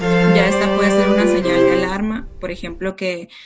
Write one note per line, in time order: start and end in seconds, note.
0.00 0.48 F3
0.00 0.48 A4
0.00 0.95 C5
0.00 0.48 F5
0.48 1.40 G3
0.48 1.19 G4
0.48 1.41 D5
0.95 1.42 B4
1.19 1.43 F4
1.40 1.87 C3
1.40 1.91 E4
1.40 1.90 G4
1.40 1.88 C5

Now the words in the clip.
ya esta puede ser una señal de alarma, por ejemplo, que